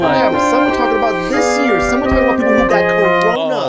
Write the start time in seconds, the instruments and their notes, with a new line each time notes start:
0.00 tuba C4, trombone D#4, horn C5, trumpet G5
0.33 tuba D4, trombone F4
0.68 tuba D#4, trombone G4
1.32 tuba B3, trombone G#4, horn D5, trumpet F5
1.67 trombone G4
2.02 tuba C4, horn C5, trumpet D#5
2.40 trumpet D5
2.69 tuba F3, trombone G#4, trumpet D#5
3.04 trombone F4